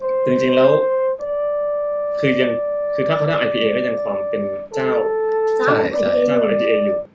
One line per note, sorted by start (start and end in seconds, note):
0.00 1.18 C5
1.18 4.71 D5
4.71 5.89 A4
5.90 7.05 D5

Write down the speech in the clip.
แต่จริงๆแล้วคือยัง คือถ้าเขาทำ IPA ก็ยังความเป็น เจ้า เจ้าของ IPA เจ้าของ IPA อยู่